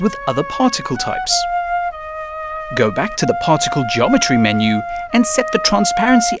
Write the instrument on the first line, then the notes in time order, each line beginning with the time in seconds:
flute
0.00 C#5
0.94 F#5
1.28 F5
1.91 D#5
3.19 F5
5.09 D#5
5.72 F5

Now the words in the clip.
with other particle types. Go back to the Particle Geometry menu and set the transparency